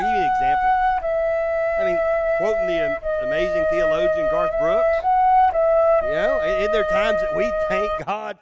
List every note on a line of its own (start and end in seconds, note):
0.00 1.00 F#5
1.01 3.01 E5
3.01 4.50 D#5
4.50 5.00 E5
5.01 5.51 F#5
5.52 6.01 E5
6.01 8.01 D#5